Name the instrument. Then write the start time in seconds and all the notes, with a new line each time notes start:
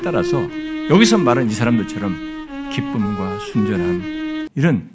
viola
0.00 F4
0.48 D#4
0.95 F4
1.49 D#4
2.47 C#4
2.99 G#4
3.54 F#4
3.74 F4
3.99 D#4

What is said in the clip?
따라서 여기서 말한 이 사람들처럼 기쁨과 순전함 이런